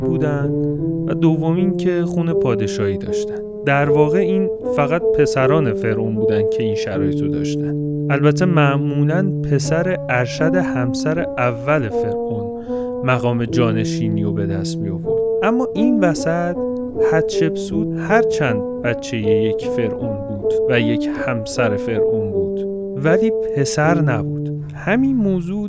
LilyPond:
\new Staff \with { instrumentName = "tuba" } { \time 4/4 \tempo 4 = 78 c8 d8 e4 f4 g4 | gis4 a4 b8 a8 g4 | a4 d2.~ | d8 cis'4 c'4 cis'4 ais8~ |
ais8 b4 e2 a8~ | a8 d'8 cis'8 b8 a8 g8 e8 a8 | b8 cis'8 a8 b8 cis'8 a8 d'8 cis'8 | b8 a8 g4 a4 d4 | }